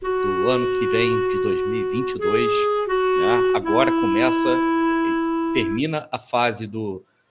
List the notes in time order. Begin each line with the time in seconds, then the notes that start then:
0.02 F#4
2.19 G#4
2.87 F#4
3.62 E4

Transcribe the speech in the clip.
do ano que vem, de 2022, né? Agora começa, termina a fase do